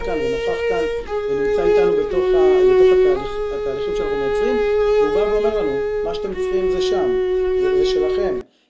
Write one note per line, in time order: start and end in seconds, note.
0.00 1.05 A#4
1.06 2.10 G#4
2.10 3.15 F#4
3.15 6.31 G#4
6.33 8.41 F#4